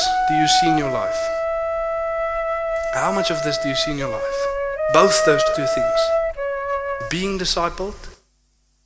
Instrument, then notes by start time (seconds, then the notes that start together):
flute
0.00 F#5
0.80 E5
3.97 C#5
4.76 D#5
5.53 E5
6.35 C#5